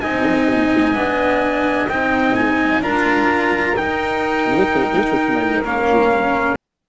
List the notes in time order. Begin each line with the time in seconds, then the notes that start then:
0.00 C4 D#4 D#5 G#5
0.92 B3 D4
1.88 C4 D#4 G5
2.35 G#5
2.80 D4 F4 A#4 A#5
3.76 D#4 G5
5.63 A#3 C#4 F5